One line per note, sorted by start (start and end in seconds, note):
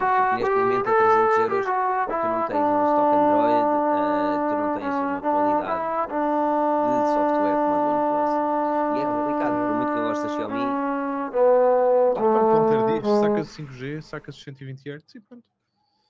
0.00 0.40 F#4
0.42 0.84 G4
0.85 1.48 A4
1.48 1.66 G4
1.66 2.08 F#4
2.09 2.51 E4
2.51 4.80 D4
4.80 5.21 C#4
5.21 5.63 D4
5.67 6.09 E4
6.09 10.48 D4
10.48 11.32 C#4
11.32 12.16 B3
12.18 13.01 A3
13.01 13.43 G#3